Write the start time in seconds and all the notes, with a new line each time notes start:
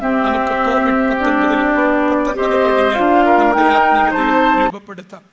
0.00 C4 G4 E5
1.19 D4 D5
1.74 B3
2.33 C4 G4 C5 D#5
2.93 D4 F4 F5
3.25 A#4
3.52 D#4 G5
4.10 C5 A5
4.16 C4